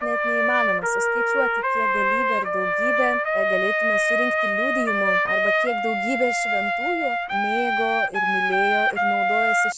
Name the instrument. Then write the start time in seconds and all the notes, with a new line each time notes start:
trumpet
0.00 D5
0.82 A#4
1.63 C5
2.44 D5
3.24 D#5
4.86 D5
5.27 D#5
5.66 F5
7.28 G5
8.13 G#5
8.51 G5
8.95 F5